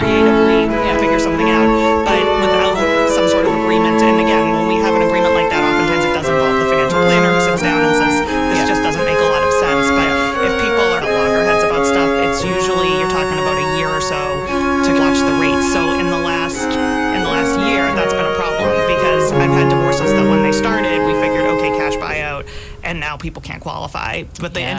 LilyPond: <<
  \new Staff \with { instrumentName = "violin" } { \time 4/4 \tempo 4 = 87 a'4 b'4 cis''4 d''4 | e''8 d''8 cis''2 c''4 | f''4 e''4 f''4 g''4 | gis''2 f''4 fis''4 |
gis''4 f''4 ais''2~ | ais''4 gis''2. | fis''4. f''8 dis''2 | cis''2 c''2 | }
  \new Staff \with { instrumentName = "flute" } { \time 4/4 e'2 a'2 | b'4 a'2.~ | a'8 b'8 c''2 ais'4 | gis'4 c''4 cis''2 |
dis''4 cis''2.~ | cis''1 | gis'4 cis''4.~ cis''16 ais'16 c''4 | gis'4 ais'4 gis'2 | }
  \new Staff \with { instrumentName = "clarinet" } { \time 4/4 cis'4 e'2 fis'4 | e'1 | f'4 g'4 gis'4 d'4 | dis'4 gis'2 ais'4 |
gis'2 fis'2~ | fis'4 f'2. | dis'4 cis'4 ais'4 gis'8 fis'8 | f'4 dis'2. | }
  \new Staff \with { instrumentName = "double bass" } { \time 4/4 a4 gis4 a4 gis8 fis8 | gis4 a2. | d'4 c'4 f4 ais4 | c'4 gis4 cis'4 c'8 ais8 |
c'4 cis'4 fis2~ | fis4 cis'2. | c'4 ais8 gis8 fis4 gis4 | cis4 g4 gis2 | }
>>